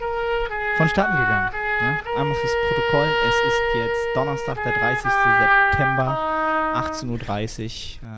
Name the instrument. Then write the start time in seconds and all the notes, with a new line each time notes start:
oboe
0.00 A#4
0.49 G#4
1.00 F#4
1.52 G#4
2.05 A#4
4.55 G#4
5.03 G4
6.05 D#4